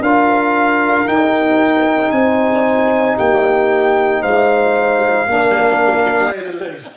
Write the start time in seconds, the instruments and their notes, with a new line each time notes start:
0.00 tuba D4, trombone F4, horn A#4, trumpet F5
1.06 trombone D#4, tuba D#4, trumpet G5
2.11 tuba C4, horn C5, trumpet G#5
3.16 tuba A#3, horn G4, trumpet G5
4.21 tuba G#3, horn C5, trumpet F5
5.27 tuba A#3, trombone D4, horn A#4